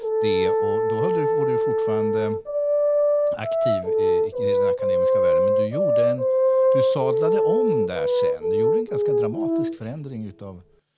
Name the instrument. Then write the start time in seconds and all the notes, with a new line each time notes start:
horn
0.00 A4
2.45 D5
3.42 E5
3.84 A4
4.32 B4
4.77 C5
5.71 D5
6.17 C5
6.97 A4
7.91 B4
8.40 A4
8.88 G#4
9.32 E4